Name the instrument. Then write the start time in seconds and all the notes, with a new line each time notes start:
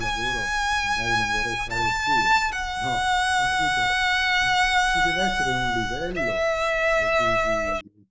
violin
0.00 G#5
1.69 A5
2.52 F#5
6.15 E5